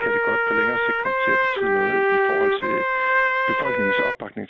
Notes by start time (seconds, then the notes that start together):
0.00 A#4
1.04 C5
1.56 G4
2.61 C5
3.64 B4